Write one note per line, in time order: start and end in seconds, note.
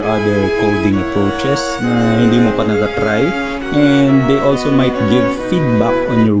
0.00 1.83 E4
0.00 0.92 E4
0.00 0.90 G#4
0.00 0.91 G#5
0.92 1.81 A#3
0.92 1.82 C#5
0.92 2.70 F#5
1.82 2.70 C4
1.82 2.71 D#4
1.82 3.61 G#4
2.70 3.60 C#4
2.70 4.50 C#4
2.70 3.59 F5
3.60 4.49 A#3
3.60 5.84 F#4
3.60 4.05 F#5
4.07 4.51 E5
4.49 5.38 B3
4.49 4.94 B3
4.49 4.93 D#5
4.93 5.38 C#4
4.93 5.36 C#5
5.36 6.27 B2
5.36 5.83 D#4
5.36 6.26 B4
5.84 6.07 E4
5.84 6.28 B4
6.07 6.28 D#4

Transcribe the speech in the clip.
other coding approaches na hindi mo pa natatry, and they also might give feedback on your